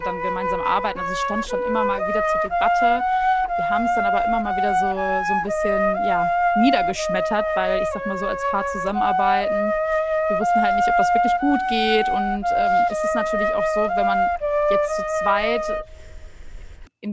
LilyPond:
\new Staff \with { instrumentName = "flute" } { \time 4/4 \tempo 4 = 121 b'2 cis''4 b'4 | dis''4 f''4 fis''4 f''4~ | f''4 fis''4 gis''4 dis''4 | f''2 dis''2 |
cis''2 fis''4 dis''4~ | dis''4 f''2 fis''4~ | fis''4 f''4 dis''2 | f''4 d''4 dis''2 | }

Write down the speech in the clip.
dann gemeinsam arbeiten. Also es stand schon immer mal wieder zur Debatte. Wir haben es dann aber immer mal wieder so, so ein bisschen, ja, niedergeschmettert, weil ich sag mal so als Paar zusammenarbeiten. Wir wussten halt nicht, ob das wirklich gut geht. Und ähm, es ist natürlich auch so, wenn man jetzt zu zweit in